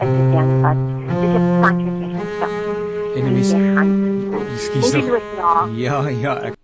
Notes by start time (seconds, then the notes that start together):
0.00 C3
1.09 F3
2.18 G#3
3.24 G3
4.36 G#3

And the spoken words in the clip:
is 'n ding wat dis 'n pad wat jy stap. En 'n En mens jy gaan Ekskuus. Ja, ja, ek